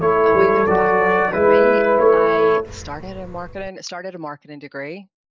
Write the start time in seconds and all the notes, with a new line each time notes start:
0.00 A3 E4 A4 C#5
0.34 G3
0.66 F#3 F#4 D5
1.30 G#3 E4 B4
1.98 A3 C#5
2.35 A4